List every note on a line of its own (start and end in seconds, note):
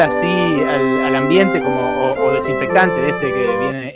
0.00 0.56 B3
0.00 0.53 D4
0.00 2.13 G4
0.00 0.57 D5
0.53 1.59 C4
0.53 1.62 C4
0.53 1.34 E5
1.34 1.60 F5
1.61 2.15 B3
1.61 2.15 D4
1.61 2.14 G5
2.14 2.42 A3
2.14 2.68 C4
2.14 3.20 C5
2.14 2.41 F5
2.43 2.66 G3
2.43 2.69 E5
2.66 3.20 F3
2.66 3.20 A4
2.66 3.72 D5
3.20 3.72 G3
3.20 3.45 G4
3.20 3.72 B4
3.45 3.72 F4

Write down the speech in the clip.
así al, ambiente como, o, desinfectante de este que viene